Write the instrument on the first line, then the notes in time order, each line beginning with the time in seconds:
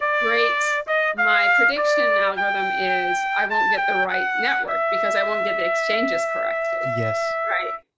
trumpet
0.00 D5
0.87 D#5
1.17 F5
1.76 D5
2.36 G5
3.50 A5
3.77 G5
4.09 F#5
4.67 E5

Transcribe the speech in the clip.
great my prediction algorithm is I won't get the right network because I won't get the exchanges correctly. Yes. Right.